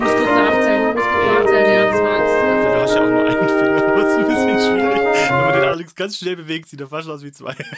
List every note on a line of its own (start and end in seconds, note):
0.00 0.24 D#4
0.00 0.24 G4
0.00 0.74 A#4
0.00 0.95 D#5
0.24 0.48 D4
0.24 0.47 F4
0.47 0.94 C4
0.47 0.95 D#4
0.74 0.96 A4
0.94 1.18 A#3
0.94 1.43 F4
0.94 1.92 A#4
0.94 1.43 D5
1.23 1.43 G#3
1.43 1.91 G3
1.43 4.79 D#4
1.43 1.92 D#5
1.92 2.16 G#3
1.92 3.35 G#4
1.92 2.88 C5
2.17 2.40 A#3
2.40 2.62 C4
2.62 2.86 C#4
2.89 4.35 D#4
2.89 4.29 A#4
3.35 4.31 G4
4.29 4.81 C4
4.29 5.27 G#4
4.29 4.77 F#5
4.77 5.29 C#4
4.77 5.73 F5
4.83 5.04 C#4
5.04 5.28 D#4
5.27 5.74 C#3
5.27 5.53 F4
5.27 5.74 C#5
5.53 5.74 G4